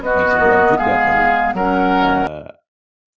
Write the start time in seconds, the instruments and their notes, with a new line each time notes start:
0.00 bassoon B3, clarinet B3, oboe F#4, flute D#5
0.39 bassoon A#3
0.77 bassoon G#3, oboe G#4, flute F5
1.53 bassoon F#3, clarinet C#4, oboe A#4, flute F#5